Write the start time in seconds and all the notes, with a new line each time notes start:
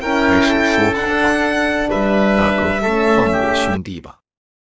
0.00 C#4 E4 A#4 G5
0.48 A4
0.95 D4 F#5
1.89 G3 B4 E5
2.82 A3 C#4 A4
3.32 G4